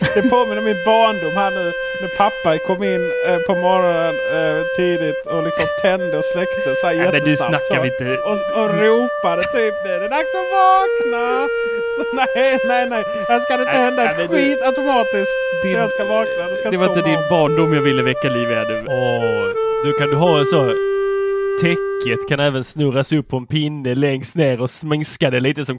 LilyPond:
\new Staff \with { instrumentName = "clarinet" } { \time 4/4 \tempo 4 = 86 c''1 | b'4 c''2~ c''8 d''8~ | d''8 c''2. d''8~ | d''2~ d''8 c''4 ais'8~ |
ais'4. c''4 d''4.~ | d''8 c''2.~ c''8 | d''4 a'4 d''4 c''8 ais'8 | a'4 g'2. | }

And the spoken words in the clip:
Det påminner om min barndom här nu. När pappa kom in eh, på morgonen eh, tidigt och liksom tände och släckte så här Ja, men du snackar så, vi inte- Och, och ropade typ nu är det dags att vakna. Så nej, nej, nej. Här ska det inte Nej, hända nej, ett men du- skit automatiskt. Din- jag ska vakna. Ska det var inte din om. barndom jag ville väcka liv i här nu. Åh, du kan du ha en så Täcket kan även snurras upp på en pinne längst ner och sminska det lite som